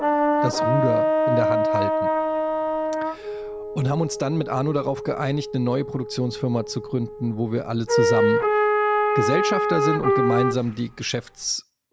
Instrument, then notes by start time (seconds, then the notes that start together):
trombone
0.00 D4
0.54 D#4
3.16 G#4
7.88 A#4
8.42 G#4
10.03 G4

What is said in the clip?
das Ruder in der Hand halten. Und haben uns dann mit Arno darauf geeinigt, eine neue Produktionsfirma zu gründen, wo wir alle zusammen Gesellschafter sind und gemeinsam die Geschäftsdinge